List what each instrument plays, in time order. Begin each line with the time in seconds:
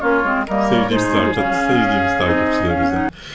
0.00 bassoon A#3, clarinet C#4, oboe F4, flute C#5
0.24 bassoon G#3, clarinet C4
0.46 bassoon G3, clarinet A#3, oboe A#4, flute D#5
0.69 flute C#5
0.90 bassoon G#3, clarinet D#4, oboe G#4, flute C5
1.34 bassoon C#3, clarinet C#4, flute F5
1.80 bassoon C#4
2.23 bassoon C4, clarinet D#4, flute D#5
2.64 bassoon C#4, flute F5
2.70 clarinet C#4
2.89 clarinet D#4, flute F#5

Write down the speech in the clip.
Sevdiğimiz arka, sevdiğimiz takipçilerimizden.